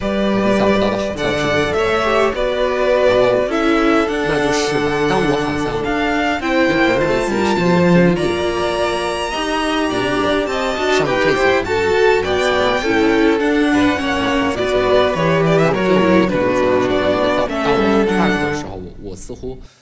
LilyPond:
<<
  \new Staff \with { instrumentName = "violin" } { \time 4/4 \tempo 4 = 103 d''2 fis''4 e''4 | d''2 e''4 fis''4~ | fis''2 f''4 g''4 | a''2 ais''2~ |
ais''2 a''4 g''4 | a''4 g''2 fis''4~ | fis''4 d''4 cis''8 d''16 e''16 cis''4 | b'4 d''4 e''4 fis''4 | }
  \new Staff \with { instrumentName = "violin" } { \time 4/4 b'2 d''4 cis''4 | b'2 a'2~ | a'2. c''4~ | c''8 ais'8 c''4 d''2 |
dis''4 d''4 dis''4 b'8 c''8 | a'4 d''4 a'4. b'8 | cis''4 b'2 ais'4 | fis'2 a'2 | }
  \new Staff \with { instrumentName = "viola" } { \time 4/4 g'2 a'4. g'8 | fis'2 e'4 d'4~ | d'2. e'4 | f'1 |
g'2~ g'8 fis'8 g'4 | fis'2 e'4 d'4 | cis'4 fis'4 g'4 fis'8 e'8 | d'2 cis'4 d'4 | }
  \new Staff \with { instrumentName = "cello" } { \time 4/4 g2 d4 a4 | b2 cis'4 d'4 | d2 d'4 c'8 ais8 | a8 g8 f4 ais2 |
dis'4 d'4 c'8 d'8 dis'8 e'8 | fis'4 b4 cis'4 d'4 | ais4 b4 e4 fis4 | b,4 b4 a8 g8 fis8 d8 | }
>>